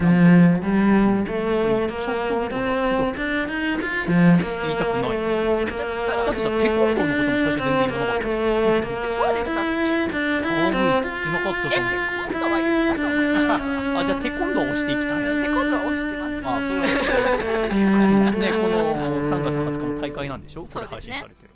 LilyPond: \new Staff \with { instrumentName = "cello" } { \time 4/4 \tempo 4 = 95 f4 g4 a4 ais4 | c'4 d'8 dis'8 f'8 f8 ais4 | a4 ais4 a4 d'4 | c'8 ais8 a4 ais4 e'4 |
d'8 e'8 c'8 f'2 e'8~ | e'8 d'4 cis'4 d'4.~ | d'2 cis'4 b8 a8 | g4 a4 d2 | }